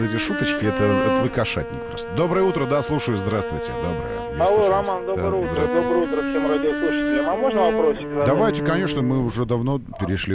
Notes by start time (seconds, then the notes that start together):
0.00 D#4
0.29 D4
0.63 C4
1.27 A#3
5.43 B3
6.03 C#4
6.68 D4
7.31 A3
7.98 D3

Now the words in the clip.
эти шуточки, это, это вы кошатник просто. Доброе утро, да, слушаю, здравствуйте. Доброе. Я Алло, слушаю. Роман, Да, доброе утро. здравствуйте. Доброе утро всем радиослушателям. А можно вопросик задать? Давайте, конечно, мы уже давно перешли